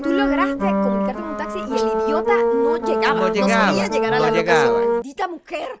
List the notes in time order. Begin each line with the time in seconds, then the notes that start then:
0.00 C#4
0.59 G3
1.12 G#3
1.68 A3
2.23 A#3
2.81 A3
3.35 G3
3.88 A3
4.47 A#3